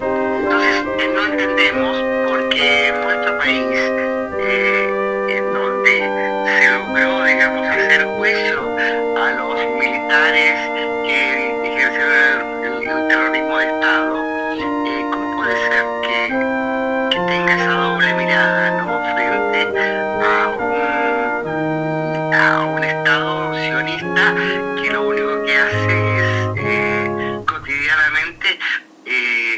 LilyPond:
<<
  \new Staff \with { instrumentName = "trumpet" } { \time 4/4 \tempo 4 = 70 c''4. d''8 dis''4 f''4 | dis''4 d''2 g''4~ | g''2 f''2~ | f''2. g''4~ |
g''8 gis''8 ais''2 g''4 | a''8 g''8 a''4 f''4 g''4 | f''4 g''2 fis''4 | gis''4 dis''2 cis''4 | }
  \new Staff \with { instrumentName = "horn" } { \time 4/4 g'4 c''8 b'8 c''4 d''4 | c''4 b'2. | c''4 ais'2.~ | ais'1~ |
ais'2 d''4 c''4~ | c''8 ais'8 c''4 ais'2~ | ais'1 | gis'2~ gis'8 fis'8 f'4 | }
  \new Staff \with { instrumentName = "trombone" } { \time 4/4 dis'8 f'8 g'2 gis'4 | g'2. d'4 | dis'2 d'2~ | d'2. dis'4~ |
dis'4 f'2 e'4 | f'4 dis'4 d'4 dis'4 | d'4 dis'2. | cis'2 c'4 gis4 | }
  \new Staff \with { instrumentName = "tuba" } { \time 4/4 c'8 d'8 dis'8 d'8 c'4 b4 | c'4 g2. | c'4 g8 gis8 ais2~ | ais2. dis'4~ |
dis'4 d'4 ais4 c'4 | f2 ais8 gis8 g8 gis8 | ais4 dis2. | f8 fis8 gis4 gis,4 cis4 | }
>>